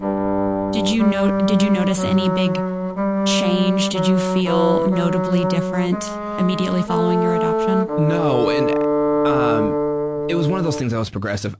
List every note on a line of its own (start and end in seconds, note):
0.00 0.97 G2
0.98 1.96 G3
1.96 2.94 F#3
2.95 3.92 G3
3.92 4.41 F#3
4.44 4.90 E3
4.90 5.88 F#3
5.91 6.87 G#3
6.87 7.86 A3
7.86 10.82 D3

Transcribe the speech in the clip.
Did you know? Did you notice any big change? Did you feel notably different immediately following your adoption? No, and um, it was one of those things that was progressive.